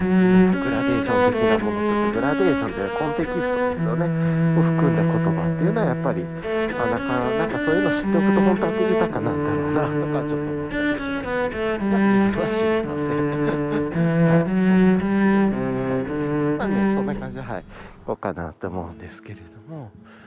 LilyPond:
\new Staff \with { instrumentName = "cello" } { \time 4/4 \tempo 4 = 112 fis4 cis'4 b8 a8 gis4 | cis'4 ais4 b4 e4~ | e1 | a8 b8 cis'8 a8 d'4 g4 |
a4 d2. | d'8 cis'8 b8 a8 g4 a4 | d2 e4 fis4 | g4 c4 d4 g4 | }